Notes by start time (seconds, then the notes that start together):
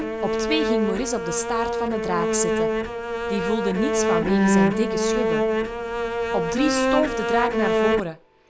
0.00 A3
0.98 A#3
1.91 A3
2.84 A#3
3.75 A3
4.27 G3
4.71 A3
5.65 A#3
6.57 C4
7.05 A#3
7.51 A3